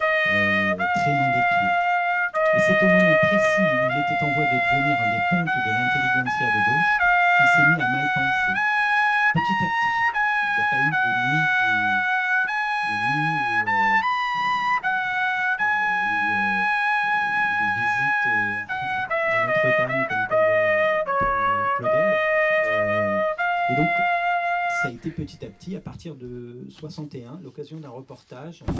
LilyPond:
\new Staff \with { instrumentName = "trumpet" } { \time 4/4 \tempo 4 = 77 dis''4 f''2 dis''4~ | dis''4 f''2 fis''4 | gis''4 f''4 fis''4 gis''4 | ais''4 gis''4 fis''2 |
gis''4. a''8 b''4 fis''4 | gis''1 | fis''8 e''8 dis''8 e''16 fis''16 dis''4 cis''4 | dis''2 f''2 | }